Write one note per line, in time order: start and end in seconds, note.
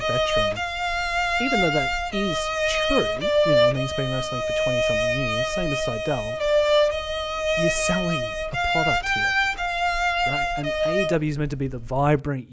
0.00 0.53 D#5
0.56 2.11 F5
2.11 3.18 D#5
3.21 3.74 D5
3.74 6.40 D#5
6.40 6.91 D5
6.91 8.50 D#5
8.53 9.02 F5
9.02 9.55 G5
9.57 10.63 F5
10.63 11.16 D#5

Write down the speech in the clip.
veteran, even though that is true, you know, I mean, he's been wrestling for 20 something years, same as Sydal you're selling a product here, right? And AEW is meant to be the vibrant